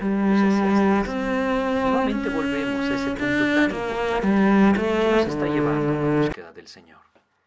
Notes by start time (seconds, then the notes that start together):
0.00 G3
1.06 C4
2.11 C#4
3.19 D4
3.70 A#3
4.22 G3
4.77 A3
5.26 D3